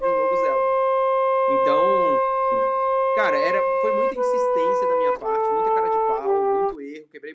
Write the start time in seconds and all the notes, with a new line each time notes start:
0.00 C5
4.14 B4
5.21 A4
6.20 G4